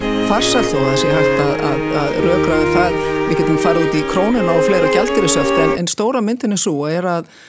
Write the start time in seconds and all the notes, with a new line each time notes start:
0.00 G#2 C4 G#4 D#5
0.36 A#2 C#4
0.72 C3 D#4 C5
1.08 C#3
1.43 D#3 A#4
2.17 D#2 G4
2.50 F4
2.87 D#3 G4
3.59 D#4
3.97 C#4
4.34 C4 G#4 C5
5.05 A#3 C#4 C#5
5.42 G4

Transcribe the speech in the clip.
farsælt þó að þessi hægt að, að, að raugraðin það, við getum farið út í krónuna og fleira gældirisöft en, en stóra myndin er svo er að,